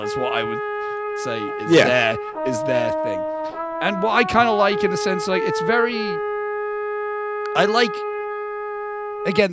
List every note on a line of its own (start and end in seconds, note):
0.01 2.35 G#4
2.35 3.52 D#4
3.52 4.11 E4
4.11 4.70 F#4
4.70 5.29 G#4
5.30 5.89 A4
5.90 9.42 G#4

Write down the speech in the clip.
as what I would say is Yeah. their is their thing. And what I kind of like in a sense, like it's very. I like. Again,